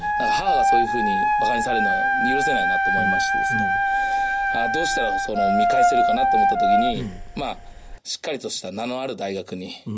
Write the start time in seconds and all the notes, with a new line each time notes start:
0.00 G#5
0.44 G5
0.83 G#5
1.67 G5
5.32 F5
6.16 G5
6.54 F5